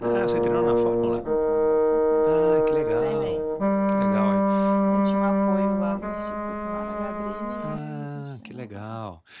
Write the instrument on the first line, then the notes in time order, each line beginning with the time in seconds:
bassoon
0.00 A#2
1.24 D#3
3.59 G3
6.01 G#3